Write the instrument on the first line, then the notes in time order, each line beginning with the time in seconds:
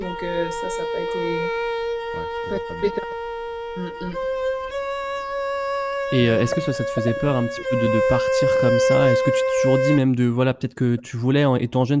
violin
0.01 A#4
4.12 C5
4.70 C#5
7.64 C5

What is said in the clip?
Donc ça, ça n'a pas été. Ouais, c'est confortable. Mm, mm. Et est-ce que ça, ça te faisait peur un petit peu de, de partir comme ça? Est-ce que tu t'es toujours dit même de, voilà, peut-être que tu voulais, étant jeune,